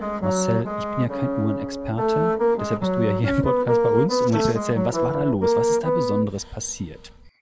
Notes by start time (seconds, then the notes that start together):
0.00 G#3
0.21 F#3
0.64 G#3
1.07 C#3
1.96 A3
2.38 A#3
2.57 G#3
2.80 F#3
3.22 C#4
3.43 B3
3.66 A#3
4.08 B3
4.32 A3
4.53 G#3
4.74 F#3
4.91 E3
5.40 A#3
5.82 B3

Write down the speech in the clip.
Marcel, ich bin ja kein Uhrenexperte, Deshalb bist du ja hier im Podcast bei uns, um uns zu erzählen, was war da los? Was ist da Besonderes passiert?